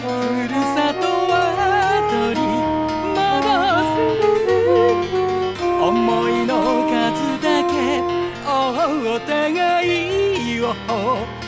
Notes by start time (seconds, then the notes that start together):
0.00 B3
0.47 C#4
0.92 F#4
1.86 G#4
2.30 D#4
3.25 C#4
3.70 D#4
4.17 G#4
4.41 F#4
4.62 F4
5.07 F#4
5.55 F4
6.47 D#4
7.40 F4